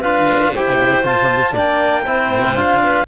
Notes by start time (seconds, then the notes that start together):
0.00 D4 F4 B4 F5
0.54 E4 G4 C5 G5
1.03 F4 A5
1.52 A#3 D4 D5 G5
2.04 C4 E4 C5
2.55 D4 F4 F5
2.83 B4